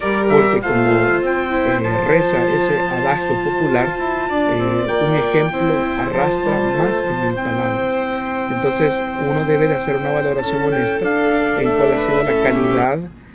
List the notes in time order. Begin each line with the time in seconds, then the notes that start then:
0.00 G3 G4 A#4 D5
0.28 E5
0.61 A3 F4 C5 F5
1.21 C4 G5
1.50 E4
1.82 F3 F4 A5
3.68 F4
3.98 E4
4.29 D4 D5
4.58 C4
4.87 A#3 G5
5.52 C4 E4 C5
6.11 F3 F4 A5
6.43 G3
6.72 A3
7.04 F3
7.34 C4 E4 G5
10.37 C#4 A4 A5
10.70 G5
11.02 D4 F5
11.32 D4
11.63 A3 E5
11.95 B4
12.23 A2 C#4 A4
12.54 G4